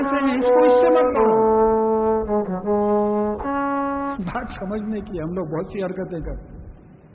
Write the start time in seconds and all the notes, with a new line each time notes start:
0.00 C#4
0.38 B3
1.12 A3
2.25 G#3
2.45 F#3
2.61 G#3
3.42 C#4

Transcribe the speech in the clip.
سے ہیں۔ اس کو اس سے مت بڑھو۔ بات سمجھنے کی ہم لوگ بہت سی حرکتیں کرتے ہیں۔